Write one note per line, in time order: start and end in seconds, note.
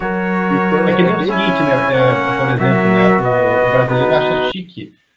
0.00 1.29 F#3
0.00 1.28 F#4
0.00 1.27 A#4
0.00 1.28 C#5
1.27 1.92 C#4
1.27 1.93 E4
1.27 2.56 C#5
1.27 1.93 G#5
1.92 2.56 A#3
1.92 2.59 C#4
1.92 2.57 F#5
2.58 3.19 F#3
2.58 3.88 F#4
2.58 3.23 A#4
2.58 3.23 E5
3.19 4.48 B3
3.19 3.87 B4
3.19 3.88 D#5
3.87 4.52 D#4
3.87 4.52 F#4
3.87 4.52 B4